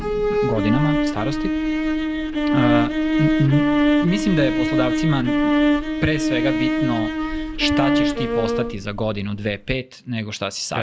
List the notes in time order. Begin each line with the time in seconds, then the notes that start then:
0.00 G#4
0.56 D4
1.17 D#4
2.34 D4
2.89 D#4
3.50 D4
4.06 D#4
5.25 D4
5.81 D#4
7.60 D4
8.15 A#3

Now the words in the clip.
godinama starosti. Mislim da je poslodavcima pre svega bitno šta ćeš ti postati za godinu, dve, pet, nego šta si sada.